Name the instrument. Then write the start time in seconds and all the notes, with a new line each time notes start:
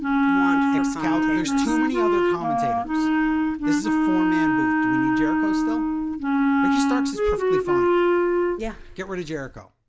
clarinet
0.00 C#4
0.96 D#4
1.44 C#4
1.65 D#4
1.91 F4
2.38 A#3
2.84 D#4
3.59 D4
3.81 D#4
6.19 C#4
7.14 G#4
7.37 F#4
7.64 F4